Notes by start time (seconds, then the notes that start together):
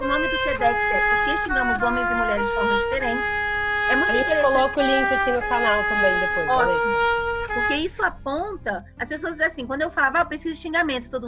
0.00 C5
0.59 G#4
1.48 F#4
1.79 F4
2.36 A#4
2.99 G#4
4.77 G4
5.39 G#4
6.58 A#4
7.48 G#4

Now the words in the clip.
O nome do TEDx é Por que xingamos homens e mulheres de formas diferentes? É muito A gente interessante. coloca o link aqui no canal também depois, Ótimo. Valesca. Porque isso aponta, as pessoas dizem assim, quando eu falava, ah, pesquisa de xingamento, todo